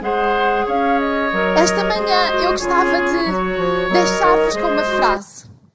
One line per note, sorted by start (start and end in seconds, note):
0.00 0.65 G#3
0.00 1.29 G#4
0.00 0.65 C5
0.00 0.67 F#5
0.65 1.32 C#4
0.65 1.93 C#5
0.65 0.99 F5
0.99 2.57 D#5
1.32 1.94 F#3
1.32 1.94 A#4
1.93 2.58 G#3
1.93 2.27 G#4
1.93 2.58 C5
2.28 2.60 F#4
2.57 3.25 C#3
2.57 3.24 F4
2.57 3.24 G#4
2.57 3.86 C#5
3.25 3.57 F#3
3.25 3.90 F#4
3.25 4.54 C#5
3.57 3.88 F3
3.88 4.20 F#3
3.88 4.51 A#4
3.88 5.17 D#5
4.22 4.52 D#3
4.51 5.17 G#3
4.51 4.83 G#4
4.51 5.17 C5
4.86 5.17 F#4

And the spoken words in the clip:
Esta manhã eu gostava de deixar-vos com uma frase.